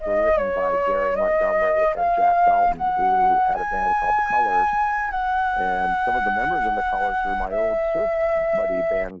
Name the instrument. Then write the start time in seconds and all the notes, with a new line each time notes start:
flute
0.00 D#5
0.37 C#5
1.15 D#5
1.95 F5
2.77 F#5
3.54 G#5
5.10 F#5
7.49 E5